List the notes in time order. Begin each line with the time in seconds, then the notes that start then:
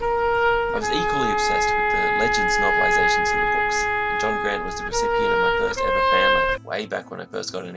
0.00 A#4
0.81 G#4
4.91 A#4
5.76 C5